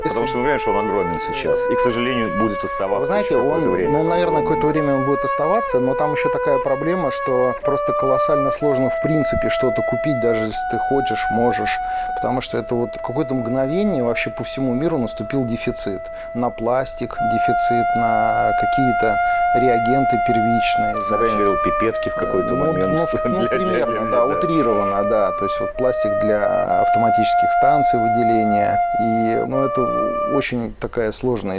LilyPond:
\new Staff \with { instrumentName = "flute" } { \time 4/4 \tempo 4 = 63 a'4. b'8 cis''4 b'4 | a'4 cis''4 b'4 cis''4 | d''4 e''2 fis''4~ | fis''4 e''2.~ |
e''2 f''2~ | f''2 d''4 dis''4~ | dis''4 d''2 dis''4 | f''2. d''4 | }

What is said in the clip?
Потому что мы понимаем, что он огромен сейчас. И, к сожалению, будет оставаться Вы знаете, он, время. Ну, наверное, какое-то время он будет оставаться, но там еще такая проблема, что просто колоссально сложно в принципе что-то купить, даже если ты хочешь, можешь. Потому что это вот в какое-то мгновение вообще по всему миру наступил дефицит. На пластик дефицит, на какие-то реагенты первичные. Собянин говорил, пипетки в какой-то ну, момент. Ну, ну примерно, для, да, утрировано, да, то есть вот пластик для автоматических станций выделения. И ну, это очень такая сложная